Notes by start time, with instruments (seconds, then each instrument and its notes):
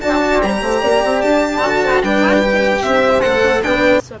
0.00 bassoon D4, cello F#4, horn D5, violin A5
0.42 bassoon G3, cello G4, violin A#5
0.61 bassoon A3, horn C5
0.80 bassoon A#3, horn D5
1.04 bassoon C4
1.21 bassoon D4, violin A5
1.62 bassoon D3, cello F#4
1.82 horn C5
2.02 bassoon G3, cello D4, horn B4, violin G5
2.42 cello G4
2.81 bassoon C4, horn C5, violin E5
3.21 bassoon A3, cello A4, violin F#5
3.62 bassoon B3, cello D4, horn B4, violin G5